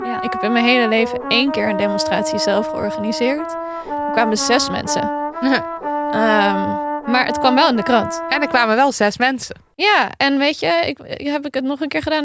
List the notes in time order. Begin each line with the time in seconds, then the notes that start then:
0.00 F#4
0.95 B3
1.22 C#4
1.46 D#4
3.37 E4
3.88 D4
4.36 C#4
4.85 D4
5.33 E4
5.83 D4
7.03 C#4
7.26 D4
7.74 E4